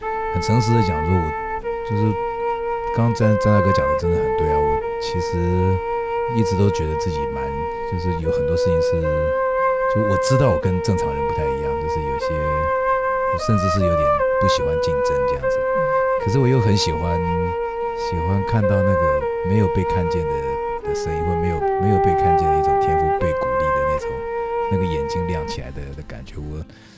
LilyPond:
\new Staff \with { instrumentName = "flute" } { \time 4/4 \tempo 4 = 75 a'2 ais'2 | c''4 a'4 ais'2~ | ais'2~ ais'16 b'4 c''8.~ | c''4~ c''16 ais'2 c''8.~ |
c''8. dis''8 d''8 c''8 b'4 c''8.~ | c''16 ais'2. c''8. | ais'2 gis'4 g'4~ | g'4 c''4 ais'2 | }